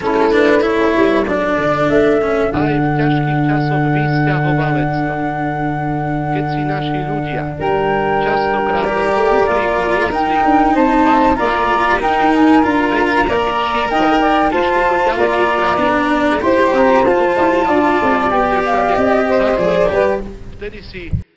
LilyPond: <<
  \new Staff \with { instrumentName = "flute" } { \time 4/4 \tempo 4 = 95 a'8 b'8 cis''4 d''4 e''4 | fis''1~ | fis''1 | g''2 d''2 |
g''4 a''4 ais''4 g''8 gis''8 | ais''2 g''4 a''4 | ais''2 c'''8 ais''8 a''4~ | a''4 g''8 f''8 dis''4 d''4 | }
  \new Staff \with { instrumentName = "saxophone" } { \time 4/4 e'4 a'2.~ | a'1~ | a'1 | ais'1~ |
ais'4 c''4 d''4 ais'4~ | ais'4 d''4 dis''8 d''8 c''4 | d''2 c''2 | d''2~ d''8 c''4 b'8 | }
  \new Staff \with { instrumentName = "cello" } { \time 4/4 cis'8 d'8 e'4 d'4. cis'8 | d'1~ | d'1~ | d'2 g'4 f'4 |
dis'2 f'4 dis'4 | f'4 ais'2 f'4~ | f'4 d'4 g'4 f'4~ | f'4 g'2 gis'8 g'8 | }
  \new Staff \with { instrumentName = "tuba" } { \time 4/4 a4. g8 fis8 d8 a4 | d1~ | d1 | g2~ g8 a8 ais4 |
dis'8 d'8 c'4 ais4 dis'4 | d'4 ais4 dis'4 f'4 | ais4 b4 e'8 c'8 f'8 e'8 | d'8 c'8 b4 c'4 f8 g8 | }
>>